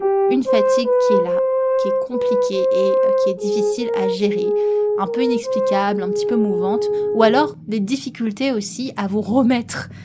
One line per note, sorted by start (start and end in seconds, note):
0.00 0.42 G4
0.45 0.84 C5
0.84 1.25 B4
1.25 2.09 C5
2.10 2.52 B4
2.52 3.36 C5
3.37 3.77 G#4
3.77 4.19 A#4
4.19 5.03 G#4
5.04 5.43 A#4
5.43 5.85 C5
5.87 7.54 G#4